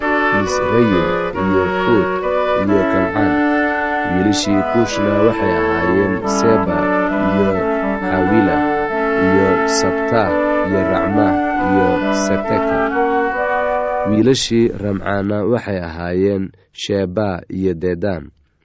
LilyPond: <<
  \new Staff \with { instrumentName = "flute" } { \time 4/4 \tempo 4 = 135 d''2. cis''4~ | cis''4 d''4 e''4 fis''4~ | fis''2 e''4 d''4 | cis''2 a'4 d''4 |
e''2 fis''2 | e''2. d''4 | e''4 fis''2 e''4~ | e''4 fis''4 d''2 | }
  \new Staff \with { instrumentName = "oboe" } { \time 4/4 a'4 b'2 ais'4~ | ais'4 b'4 a'2~ | a'2 b'2 | a'2 e'4 a'4 |
b'4 a'2.~ | a'1~ | a'2 b'2 | a'8 g'8 fis'2. | }
  \new Staff \with { instrumentName = "clarinet" } { \time 4/4 fis'2 gis'4 fis'4~ | fis'2 e'4 d'4~ | d'2 b4 e'4~ | e'2 cis'4 d'4~ |
d'4 cis'4 d'2 | cis'2. d'4 | e'4 d'2. | cis'2 b2 | }
  \new Staff \with { instrumentName = "bassoon" } { \time 4/4 d'4 b4 f4 fis4~ | fis4 b4 cis'4 d'4~ | d'2 gis2 | a4 a,4 g4 fis4 |
g4 a8 g8 fis8 e8 d4 | a2. b4 | cis'4 d'4 b4 g4 | a4 ais4 b2 | }
>>